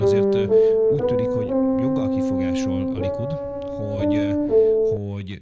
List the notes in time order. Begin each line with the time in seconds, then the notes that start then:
0.00 G3
0.48 A3
0.98 B3
1.48 C4
2.99 C#4
3.98 D4
4.49 A3